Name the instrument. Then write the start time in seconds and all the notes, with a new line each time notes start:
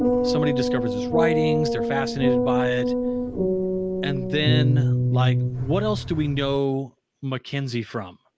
tuba
0.00 B3
1.11 A#3
2.20 B3
3.36 F#3
4.45 B2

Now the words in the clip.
somebody discovers his writings, they're fascinated by it. And then, like, what else do we know Mackenzie from?